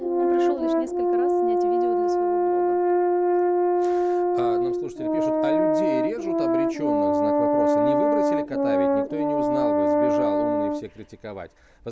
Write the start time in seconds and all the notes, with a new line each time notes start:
0.00 F4
0.56 E4
0.87 F4
4.95 D#4
6.17 E4
6.73 D4
8.48 C#4
9.09 D4